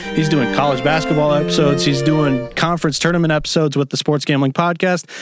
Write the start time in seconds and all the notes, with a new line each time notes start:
0.00 G3 D#4 A#4 G5
0.33 D4
0.63 A3 C4 C5 F5
1.26 F3 F4 A4 D#5
1.86 A#3 A#4 D5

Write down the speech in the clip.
He's doing college basketball episodes. He's doing conference tournament episodes with the Sports Gambling Podcast,